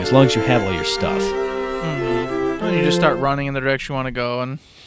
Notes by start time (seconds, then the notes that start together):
0.00 D4 F#4 A4 F5
0.33 C4 E4
0.64 A#3 G4 A#4
0.98 G3
1.29 C4 E5
1.94 C3 F4 A4
2.28 E4 G4
2.58 F3 F4 A4 C5